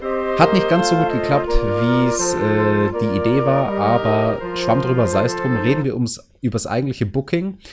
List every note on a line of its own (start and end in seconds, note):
0.00 0.37 C4
0.00 0.73 G4
0.00 1.46 C5
0.00 0.74 D#5
0.38 0.72 A#3
0.72 1.45 A3
0.72 3.67 F4
0.72 1.08 F5
1.08 1.45 D#5
1.46 2.17 A#3
1.46 2.18 A#4
1.46 2.18 D5
2.17 2.91 F3
2.17 2.92 A4
2.17 2.91 C5
2.92 3.64 A#3
2.92 5.10 A#4
2.92 3.62 D5
3.62 4.00 G3
3.62 4.40 G4
3.62 4.35 D#5
4.00 4.37 D#3
4.39 5.85 F3
4.39 5.46 F4
4.39 5.85 C5
5.10 5.84 A4
5.46 5.83 D#4